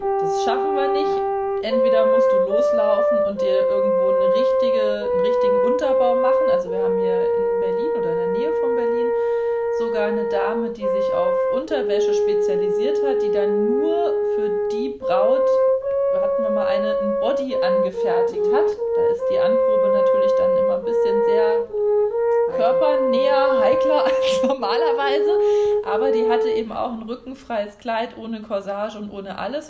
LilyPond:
\new Staff \with { instrumentName = "horn" } { \time 4/4 \tempo 4 = 72 g'2 c''4 d''4 | c''2 b'4 c''4 | ais'1~ | ais'4 c''4 gis'2~ |
gis'2 c''4 cis''4~ | cis''4 c''8 ais'8 gis'8 ais'8 c''4~ | c''4 ais'4 gis'8 ais'8 c''4~ | c''4. ais'8 gis'4 a'4 | }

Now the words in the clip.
Das schaffen wir nicht. Ja. Entweder musst du loslaufen und dir irgendwo eine richtige, einen richtigen Unterbau machen. Also wir haben hier in Berlin oder in der Nähe von Berlin sogar eine Dame, die sich auf Unterwäsche spezialisiert hat, die dann nur für die Braut, hatten wir mal eine, ein Body angefertigt Mhm. hat. Da ist die Anprobe natürlich dann immer ein bisschen sehr Heikel. körpernäher, heikler als normalerweise. Aber die hatte eben auch ein rückenfreies Kleid ohne Corsage und ohne alles.